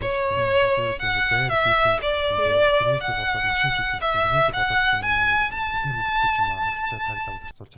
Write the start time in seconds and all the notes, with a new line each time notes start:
0.01 C#5
0.99 F#5
1.49 E5
2.02 D5
3.00 F#5
4.01 E5
4.53 F#5
5.02 G#5
5.51 A5